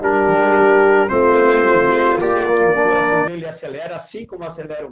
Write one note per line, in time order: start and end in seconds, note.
0.00 1.09 G3
0.00 1.08 D4
0.00 1.10 G4
0.00 1.08 A#4
1.08 2.19 A3
1.08 2.17 C4
1.08 2.74 F4
1.08 2.17 C5
2.19 3.28 A#3
2.19 2.47 G4
2.19 3.28 D5
2.47 2.74 A#3
2.74 3.28 D4
2.74 3.28 A#4